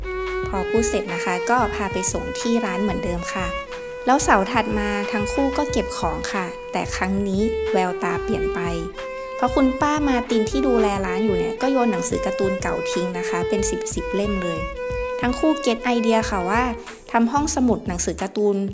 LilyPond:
\new Staff \with { instrumentName = "violin" } { \time 4/4 \tempo 4 = 114 fis'4 gis'4 ais'4 gis'8 ais'8 | b'2 cis''4 b'4~ | b'1~ | b'2 a'4 g'4~ |
g'4 c''2 b'8 a'8 | g'4 a'4 b'4 c''4 | b'4 a'4. b'8 cis''4 | b'4 cis''4 b'4 ais'4 | }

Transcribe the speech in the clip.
พอพูดเสร็จนะคะ ก็พาไปส่งที่ร้านเหมือนเดิมค่ะแล้วเสาร์ถัดมาทั้งคู่ก็เก็บของค่ะ แต่ครั้งนี้แววตาเปลี่ยนไป เพราะคุณป้ามาตินที่ดูแลร้านอยู่เนี่ยก็โยนหนังสือการ์ตูนเก่าทิ้งนะคะ เป็น 10บสเล่มเลย ทั้งคู่เก็ตไอเดียค่ะว่าทำห้องสมุดหนังสือการ์ตูน